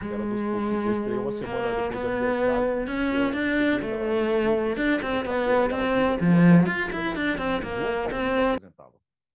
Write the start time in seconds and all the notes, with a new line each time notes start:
0.01 G#3
1.45 A#3
1.93 B3
2.87 C#4
3.33 D4
3.81 A3
4.76 D4
5.02 C4
5.25 B3
5.70 C4
6.20 F3
6.66 F4
6.92 E4
7.15 D4
7.37 C4
7.62 A#3
8.11 C4